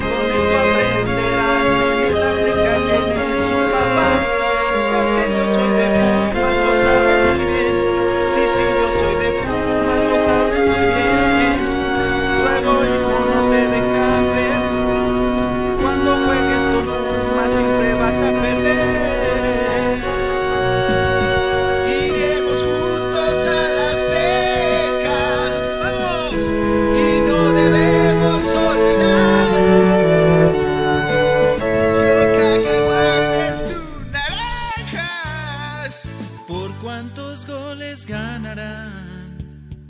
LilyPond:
<<
  \new Staff \with { instrumentName = "violin" } { \time 4/4 \tempo 4 = 57 dis''4 f''4 dis''4 f''4~ | f''4 dis''4 f''4 cis''4~ | cis''4 dis''4 f''4 fis''4 | dis''2. fis''4 |
dis''2. fis''4~ | fis''4 dis''2.~ | dis''4 b'2 cis''4 | d''4 fis''4 e''4 fis''4 | }
  \new Staff \with { instrumentName = "violin" } { \time 4/4 c''4 cis''4 dis''4 cis''4~ | cis''2 c''4 ais'4~ | ais'4 gis'2 fis'4~ | fis'1~ |
fis'2. cis''4~ | cis''4 b'2.~ | b'2 gis'4 a'4~ | a'4. b'8 cis''4 d''4 | }
  \new Staff \with { instrumentName = "viola" } { \time 4/4 gis'1 | ais'2 f'2~ | f'4 dis'4 cis'2 | b2. cis'4 |
b2. fis'4~ | fis'1~ | fis'4 e'2. | fis'4. d'8 a'2 | }
  \new Staff \with { instrumentName = "cello" } { \time 4/4 gis4 cis'4 c'4 cis'8 c'8 | ais8 gis8 g4 a4 ais4~ | ais4 c'4 cis'4 ais4 | b4 b,2 ais4 |
b4 b,4 b4 ais4~ | ais4 b2.~ | b4 gis4 e4 a8 g8 | fis8 e8 d4 a,4 d4 | }
>>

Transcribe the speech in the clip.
Con esto aprenderán en el Azteca quién es su papá. Porque yo soy de Pumas, lo sabes muy bien. Sí, sí, yo soy de Pumas, lo sabes muy bien. Tu egoísmo no te deja ver. Cuando juegues con Pumas siempre vas a perder. Iremos juntos a la Azteca. ¡Vamos! Y no debemos goles ganarán?